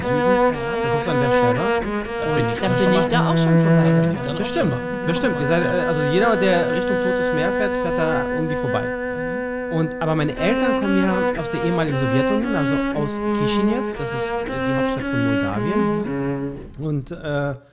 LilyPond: \new Staff \with { instrumentName = "cello" } { \time 4/4 \tempo 4 = 116 b4 ais4 b4 ais8 gis8 | ais4 b4 e2 | b1~ | b1~ |
b1 | c'4 cis'8 b8 ais4 c'4 | cis'4 gis2 ais4 | c'4 cis'4 gis4 cis4 | }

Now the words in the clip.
den Süden, Ja. dann kommst du an Beersheba. Da Und bin ich da bin schon ich mal, da auch schon Da vorbeigefahren. bin ich dann auch Bestimmt, schon bestimmt. Ihr seid, äh, also jeder, der Richtung Totes Meer fährt, fährt da irgendwie vorbei. Und aber meine Eltern kommen ja aus der ehemaligen Sowjetunion, also aus Chisinau, das ist äh, die Hauptstadt von Moldawien. Und äh,